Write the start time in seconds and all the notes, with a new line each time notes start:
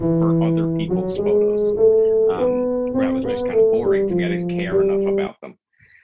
0.00 E3
0.89 F#3
1.17 G#3
1.76 A3
2.38 B3
2.94 C4
3.25 B3
3.52 A3
3.84 G3
4.09 F3
4.70 G3